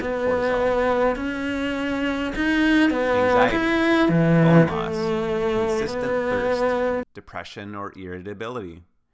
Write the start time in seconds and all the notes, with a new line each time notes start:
0.00 B3
1.15 C#4
2.35 D#4
2.90 B3
3.50 E4
4.09 E3
4.68 A3
5.86 B3